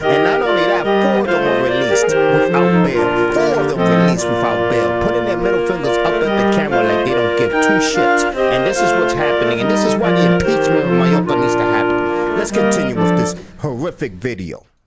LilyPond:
<<
  \new Staff \with { instrumentName = "clarinet" } { \time 4/4 \tempo 4 = 144 dis''4 d''4 dis''4 f''8 dis''8 | d''4 c''2 ais'4~ | ais'4 dis''4 d''2~ | d''4 ais'4 d''4 dis''4 |
f''8 dis''8 d''4 g''4 f''4 | dis''4 f''4 d''4 dis''4 | d''4 c''2 ais'4~ | ais'2 dis''4 d''4 | }
  \new Staff \with { instrumentName = "clarinet" } { \time 4/4 ais'2. c''4~ | c''8 ais'4. a'4 f'4~ | f'8 g'8 a'4 f'2~ | f'2 ais'2 |
c''4 ais'2. | c''2 ais'4. a'8 | ais'2 a'4 f'4~ | f'2 ais'4 a'4 | }
  \new Staff \with { instrumentName = "saxophone" } { \time 4/4 g'4 f'4 g'4 f'4~ | f'8 g'16 gis'16 g'4 f'8 dis'8 d'4 | ais4 c'4 ais2~ | ais2 f'4 g'4 |
f'2 dis'4 f'4 | g'4 f'2 dis'4 | f'4 g'4 f'8 dis'8 d'4~ | d'2 ais4 d'4 | }
  \new Staff \with { instrumentName = "cello" } { \time 4/4 dis4 ais4 g4 a4 | ais4 dis4 f4 ais,4 | d4 f4 ais,2~ | ais,4 ais4. a8 g4 |
a4 ais4 dis'4 d'4 | c'8 ais8 a4 ais8 a8 g4 | f4 dis4 f4 ais,4~ | ais,4 ais8 a8 g4 f4 | }
>>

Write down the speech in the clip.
And not only that, four of them were released without bail. Four of them released without bail, putting their middle fingers up at the camera like they don't give two shits. And this is what's happening. And this is why the impeachment of Mayorkas needs to happen. Let's continue with this horrific video.